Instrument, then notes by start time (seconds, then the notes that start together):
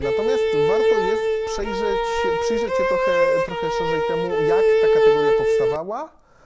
violin
0.01 A4
1.63 A#4
2.67 C5
3.48 A#4
4.29 A4